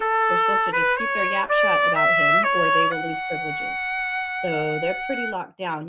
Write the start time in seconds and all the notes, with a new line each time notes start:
0.00 A4
0.72 B4
0.96 C#5
1.49 D5
1.95 E5
2.43 C#5
2.91 F#5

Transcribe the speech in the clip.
They're supposed to just keep their yap shut about him or they will lose privileges. So they're pretty locked down.